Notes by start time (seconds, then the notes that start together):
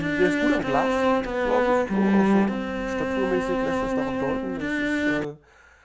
0.00 D4
0.62 C4
1.24 B3
1.89 G3
2.48 C4
4.60 D4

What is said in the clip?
der ist gut am Glas, glaube ich, so auch so staturmäßig lässt das darauf deuten. Das ist, äh,